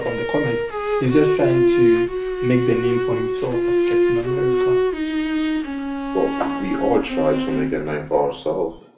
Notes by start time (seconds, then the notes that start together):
0.00 A#4
0.70 G#4
1.09 F#4
1.38 F4
2.08 F#4
3.52 F4
4.24 F#4
4.93 D#4
5.64 C#4
7.08 C4